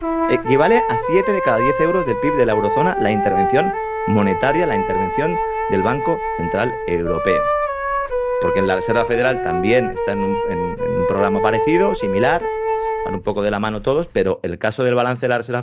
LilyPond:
\new Staff \with { instrumentName = "flute" } { \time 4/4 \tempo 4 = 145 e'4 a'4. b'8 c''4~ | c''4 b'4 a'4 g'4~ | g'4 a'2.~ | a'1~ |
a'4 d''4. cis''4 b'8~ | b'4 ais'4 fis'2 | ais'2 b'4 a'4~ | a'4 b'4 a'2 | }